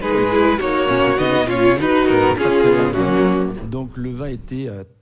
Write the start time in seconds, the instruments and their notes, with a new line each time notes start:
0.00 cello G#3, viola D#4, violin G#4 B4
0.31 viola E4
0.58 cello A#3, viola D#4, violin F#4 C#5
0.86 viola C#4
1.18 cello B3, viola D#4, violin D#5
1.46 cello C#4, viola F4, violin F4 C#5
1.79 violin D#4 B4, cello D#4, viola F#4
2.06 cello B3, violin A#4
2.36 viola C#4, cello C#4, violin F4 G#4
2.64 cello C#3, viola B3
2.92 cello F#3, viola A#3, violin C#4 F#4